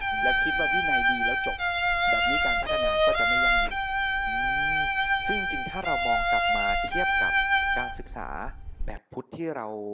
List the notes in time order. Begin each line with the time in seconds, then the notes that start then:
0.00 G5
1.58 F5
2.66 D#5
3.14 F5
3.70 G5
5.84 F5
6.90 G5